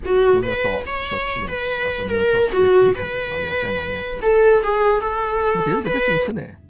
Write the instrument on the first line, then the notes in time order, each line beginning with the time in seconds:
viola
0.05 F#4
0.42 B4
0.86 C#5
1.47 B4
2.09 A#4
2.52 F#4
2.94 B4
4.22 A4
4.63 G#4
5.00 A4
5.85 B4